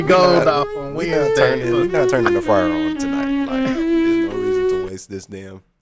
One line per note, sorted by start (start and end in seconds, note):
0.00 1.07 G#4
1.08 1.62 A4
1.62 1.89 F4
1.89 2.16 F#4
2.16 2.43 F4
2.43 2.95 D#4
2.95 3.48 C#4
3.48 3.75 C4
3.75 4.29 E4
4.31 4.85 F#4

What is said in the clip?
we gold not- off on we not turning. We not turning the fryer on tonight. Like there's no reason to waste this damn,